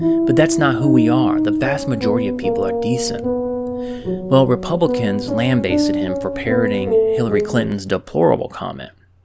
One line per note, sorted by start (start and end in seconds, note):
0.00 0.80 E4
0.80 1.61 D#4
1.62 2.00 C#4
2.00 2.41 B3
2.43 3.23 A#3
3.23 4.04 B3
4.05 4.86 F#3
4.86 5.26 B3
5.27 5.68 C#4
5.69 6.05 D4
6.05 6.46 C#4
6.48 6.86 B3
6.86 7.27 A3
7.28 7.69 G#3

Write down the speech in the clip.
But that's not who we are. The vast majority of people are decent. Well, Republicans lambasted him for parroting Hillary Clinton's deplorable comment.